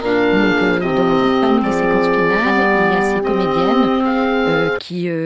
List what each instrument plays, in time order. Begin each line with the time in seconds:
0.00 bassoon A#2, clarinet D4, horn A#4, oboe F5
0.40 horn G#4
0.80 bassoon C3, clarinet C4, horn G4, oboe D#5
1.62 bassoon F3, horn G#4, oboe D5
2.41 bassoon G3, clarinet B3, horn G4
3.21 clarinet C4, bassoon C4, oboe D#5
4.04 horn G#4, oboe F5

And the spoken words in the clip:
donc dans, parmi les séquences finales, il y a ces comédiennes euh, qui,